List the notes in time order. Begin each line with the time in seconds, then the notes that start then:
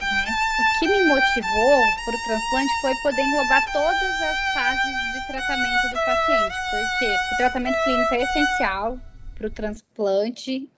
0.00 G5
0.25 A5
0.84 G5
1.42 A5
1.97 A#5
3.11 A5
3.67 G5
5.37 F#5
5.94 E5
6.49 F#5
7.65 E5
8.18 F#5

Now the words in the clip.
né? O que me motivou para o transplante foi poder englobar todas as fases de tratamento do paciente, porque o tratamento clínico é essencial para o transplante